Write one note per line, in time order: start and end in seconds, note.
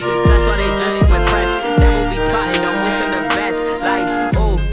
0.00 0.54 A#3
0.00 0.54 F4
0.00 1.06 A#4
0.00 0.54 D5
0.54 1.08 G3
0.54 1.07 G4
0.54 1.08 D#5
1.07 1.60 A3
1.07 1.61 F4
1.07 1.62 C5
1.07 2.15 F5
1.60 2.14 A#3
1.60 2.15 D4
1.60 4.06 A#4
2.15 2.43 D#3
2.15 3.78 D#4
2.15 3.23 G5
2.44 2.71 F3
2.71 2.97 G3
2.97 3.24 G#3
3.23 3.80 A#3
3.23 3.50 F5
3.50 3.77 D#5
3.78 4.31 A#2
3.78 4.31 D4
3.78 4.31 F5
4.08 4.31 G#4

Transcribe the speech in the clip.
success while they dress to impress. Devil be plotting, don't wish him the best. Like, ooh,